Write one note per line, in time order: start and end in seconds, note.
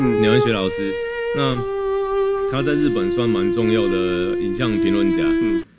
0.00 0.51 G#4
0.51 1.53 A#4
1.53 2.55 G4
2.57 4.60 F4
4.60 5.62 E4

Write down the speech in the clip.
鸟园学老师，那他在日本算蛮重要的影像评论家。嗯。